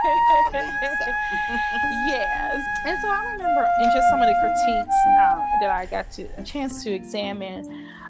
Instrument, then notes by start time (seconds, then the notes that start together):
flute
0.00 A#5
0.51 G#5
3.41 F5
4.86 G5
5.32 G#5